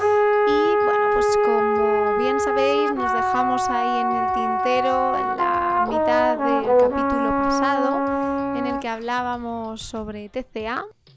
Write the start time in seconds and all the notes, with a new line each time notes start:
0.00 G#4
2.96 F#4
5.38 F4
5.91 D#4
6.38 C#4
6.65 B3
6.89 C#4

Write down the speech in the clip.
Y bueno, pues como bien sabéis, nos dejamos ahí en el tintero la mitad del capítulo pasado en el que hablábamos sobre TCA,